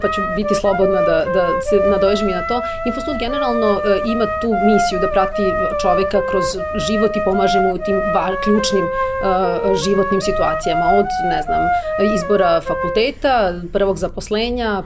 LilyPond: \new Staff \with { instrumentName = "flute" } { \time 4/4 \tempo 4 = 147 dis''4 d''8 dis''16 f''16 d''4 c''4 | d''4 e''2. | d''2 dis''4 f''4 | dis''8 d''8 dis''4 d''4 c''4 |
dis''2 f''4 dis''4 | cis''4 c''2 ais'4 | cis''4 dis''4 f''4 fis''4 | f''4 dis''4 cis''4 c''4 | }